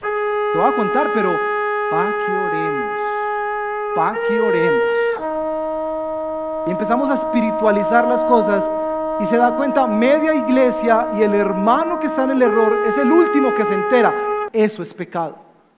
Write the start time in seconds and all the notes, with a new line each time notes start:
0.02 G#4
4.13 A#4
5.17 D#4
12.43 G#4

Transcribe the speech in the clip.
te voy a contar, pero pa' que oremos, pa' que oremos. Y empezamos a espiritualizar las cosas y se da cuenta media iglesia y el hermano que está en el error es el último que se entera. Eso es pecado.